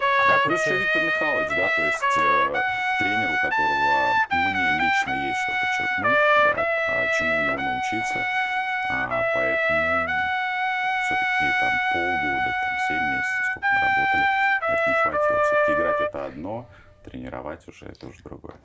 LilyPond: \new Staff \with { instrumentName = "trumpet" } { \time 4/4 \tempo 4 = 119 cis''4 dis''2 e''4 | cis''4 fis''2 a''4~ | a''8 g''8 fis''8 g''8 fis''2 | d''4 e''2 fis''4~ |
fis''2 e''2 | fis''1~ | fis''2. g''4~ | g''4 e''4 d''2 | }